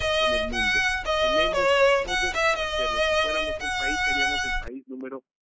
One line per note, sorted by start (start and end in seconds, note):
0.00 0.49 D#5
0.52 1.03 F#5
1.05 1.53 D#5
1.53 2.05 C#5
2.07 2.33 F#5
2.34 2.55 E5
2.55 3.59 D#5
3.59 4.63 F#5